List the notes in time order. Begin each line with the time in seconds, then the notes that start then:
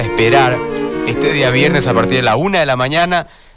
0.00 D3 F4 A#4
0.26 G#4
0.48 A#3 A#4
0.70 D4 G#4
0.90 D#3 D#4 F#4
1.12 G#3 C#4 F4
1.37 F#3 B3 D#4
1.58 F3
1.80 F#3 A#3 C#4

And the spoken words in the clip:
esperar este día viernes a partir de la una de la mañana,